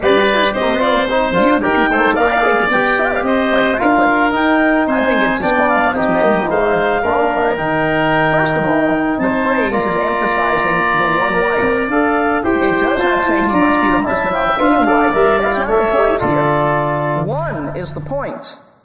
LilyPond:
<<
  \new Staff \with { instrumentName = "clarinet" } { \time 4/4 \tempo 4 = 111 d''4 dis''8 d''8 c''4 g''4 | f''4 g''8. f''16 dis''4 f''4 | g''4 gis''4 g''8 f''8 dis''4 | f''2 g''2~ |
g''4 a''4 ais''2~ | ais''2 f''4 g''4 | a''4 ais''4 a''8 g''8 f''4 | e''8 f''16 g''16 e''4 d''2 | }
  \new Staff \with { instrumentName = "oboe" } { \time 4/4 b'4 c''2 ais'8 c''8 | d''2 c''4 ais'4~ | ais'4 c''4 d''4 g'4 | c''4 ais'2.~ |
ais'4 c''4 d''2~ | d''2. c''4~ | c''4 d''4 e''4. d''8~ | d''4 cis''4 a'2 | }
  \new Staff \with { instrumentName = "trombone" } { \time 4/4 g'4. f'8 dis'8 f'8 g'8 a'8 | ais'8 gis'8 g'2 f'4 | dis'2 d'4 dis'4~ | dis'4 d'4 dis'2~ |
dis'2 f'2~ | f'4 ais'4 a'4 g'4 | f'2 e'4 f'8 a'8 | ais'8 e'8 a'8 g'8 f'2 | }
  \new Staff \with { instrumentName = "tuba" } { \time 4/4 g4 c'4. d'8 dis'4 | ais4 b4 c'4 d'4 | dis'4 c'4 b4 c'8 ais8 | gis4 ais4 dis2 |
dis'4 c'4 ais2~ | ais4. c'8 d'4 e'4 | f'8 e'8 d'4 cis'4 d'4 | g4 a4 d2 | }
>>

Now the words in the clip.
And this is a real view that people hold to. I think it's absurd, quite frankly. I think it disqualifies men who are qualified. First of all, the phrase is emphasizing the one wife. It does not say he must be the husband of a wife. That's not the point here. One is the point,